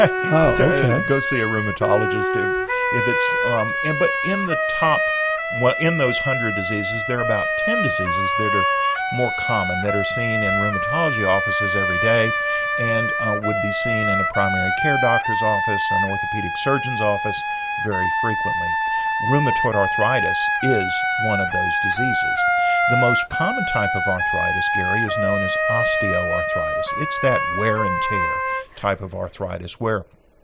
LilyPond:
\new Staff \with { instrumentName = "trumpet" } { \time 4/4 \tempo 4 = 67 fis'4 cis''4 fis'4 b'4 | cis''4 dis''4 e''2 | dis''4 cis''4 fis''4 e''4 | d''2. e''4 |
fis''8 g''8 a''4 gis''2 | a''2 gis''4 fis''4 | gis''8 fis''8 f''4 fis''4 gis''4 | dis''2 cis''4 c''4 | }